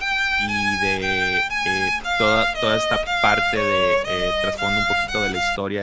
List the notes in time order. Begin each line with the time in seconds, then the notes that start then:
0.00 G5
0.48 G#5
1.01 G5
1.49 G#5
2.04 F5
2.54 D#5
3.05 F5
3.55 C#5
4.04 D#5
4.57 F5
5.08 F#5
5.34 F5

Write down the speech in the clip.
y de eh, toda, toda esta parte de eh, trasfondo un poquito de la historia